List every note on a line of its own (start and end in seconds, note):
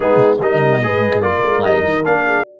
0.00 0.40 G#3
0.00 0.37 B3
0.00 0.39 D#4
0.00 0.38 G#4
0.40 0.81 G3
0.40 0.82 D#4
0.40 0.82 A#4
0.40 1.21 D#5
0.82 1.21 G#3
0.82 1.22 G#4
0.82 1.21 B4
1.21 1.41 A#3
1.21 1.63 F4
1.21 2.23 A#4
1.21 1.62 D5
1.44 1.64 G#3
1.63 1.84 G3
1.63 2.03 D#4
1.63 2.04 D#5
1.84 2.04 D#3
2.04 2.43 A#3
2.04 2.43 D4
2.04 2.43 F5
2.26 2.43 G#4